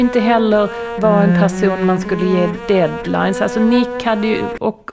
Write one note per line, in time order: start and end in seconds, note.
0.00 0.51 B3
0.53 1.02 A#3
1.02 1.50 F3
1.50 2.01 F#3
2.03 2.54 G#3
2.54 3.05 A#3
3.06 4.05 B3
4.05 4.56 A#3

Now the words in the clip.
inte heller var en person man skulle ge deadlines. Alltså Nick hade ju, och,